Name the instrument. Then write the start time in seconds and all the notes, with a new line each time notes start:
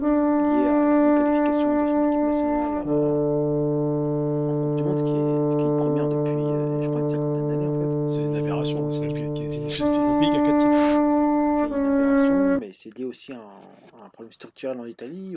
bassoon
0.00 D4
2.84 D3
9.78 D4
11.69 C#4